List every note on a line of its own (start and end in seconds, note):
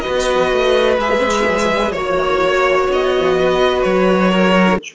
0.00 0.98 F#4
0.00 1.92 B4
0.00 0.95 D#5
0.07 0.52 B3
0.52 0.97 A3
0.97 1.93 G#3
0.97 1.95 G#4
0.97 1.91 E5
1.91 2.88 A#3
1.91 4.79 F#4
1.91 2.87 C#5
1.91 3.35 C#5
2.88 3.83 B3
2.88 3.82 D#5
3.39 4.31 B4
3.82 4.79 F#3
3.82 4.77 C#5
4.31 4.78 A#4